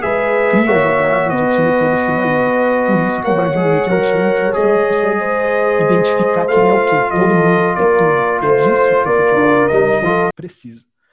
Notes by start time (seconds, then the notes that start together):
0.00 G#3 G#4 B4 E5
0.66 A#3 F#4 C#5
1.29 B3 B4 D#5
3.24 A#3 C#5 F#5
3.53 G#3 G#4
3.89 F#3 A#4
4.52 G#3 G#4 D#5
5.18 C5
6.48 A3 F4 F5
7.10 F3 A4 D#5
7.75 A#3 A#4 D5
8.41 A3 C5
9.05 A#3 A#4 D5
9.34 D4
9.67 G3 D#4 D#5
10.01 F3 F4 A4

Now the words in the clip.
cria jogadas e o time todo finaliza. Por isso que o Bayern de Munique é um time que você não consegue identificar quem é o quê. Todo mundo é tudo. E é disso que o futebol de hoje em dia precisa.